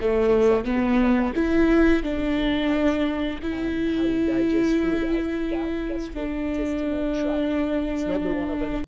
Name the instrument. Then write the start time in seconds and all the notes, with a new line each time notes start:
viola
0.00 A3
0.64 B3
1.35 E4
2.03 D4
3.42 E4
6.13 D4